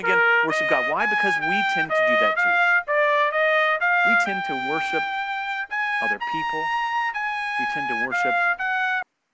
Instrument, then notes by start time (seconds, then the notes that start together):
trumpet
0.02 A#4
0.48 D#5
0.98 G#5
1.41 G5
1.89 D#5
2.36 F5
2.87 D5
3.31 D#5
3.80 F5
4.25 G5
5.69 G#5
6.20 A#5
7.13 G#5
8.10 F5
8.58 F#5